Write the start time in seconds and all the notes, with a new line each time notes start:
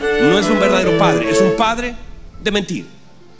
0.00 D4 A4 F#5
0.41 G#3 B4 E5
0.62 B3
0.81 E3 E4 A4 D5
1.01 G#4
1.22 A3 A4 C#5